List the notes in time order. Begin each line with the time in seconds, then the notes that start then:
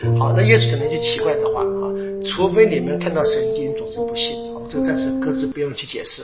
0.01 A#2
0.79 A#3
1.17 A3
1.56 G3
2.38 F3
3.17 A3
3.95 A#3
4.74 C4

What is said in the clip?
好，那耶稣讲了一句奇怪的话啊。除非你们看到神经，总是不信。好，这个暂时搁置，不用去解释。